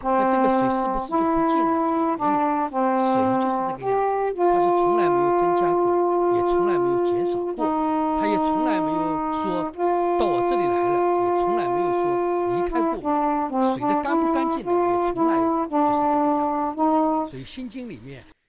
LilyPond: \new Staff \with { instrumentName = "saxophone" } { \time 4/4 \tempo 4 = 111 c'2 e'2 | d'4 c'2 g'4 | f'1~ | f'2 dis'2~ |
dis'2 f'2~ | f'2.~ f'8 e'8 | d'4 c'8 d'8 e'4 f'4 | e'4 d'2 dis'4 | }